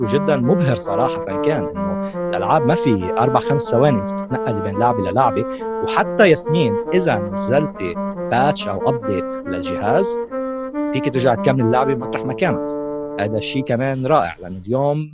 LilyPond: \new Staff \with { instrumentName = "bassoon" } { \time 4/4 \tempo 4 = 140 g4 f4 e4 d4 | g4 f4 ais4 a4 | ais8 a8 g4 a4 b4 | c'4 a4 f4 ais4 |
dis8 f8 g4 gis8 g8 f8 g8 | gis8 ais8 c'4 cis'8 c'8 ais4 | c'4 d'4 f8 g8 a4 | a,4 d2. | }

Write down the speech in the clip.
وجدا مبهر صراحة كان إنه الألعاب ما في أربع خمس ثواني أنت بتتنقلي بين لعبة للعبه وحتى ياسمين إذا نزلتي patch أو update للجهاز فيك ترجع تكمل اللعبة مطرح ما كانت هذا الشيء كمان رائع لأنه اليوم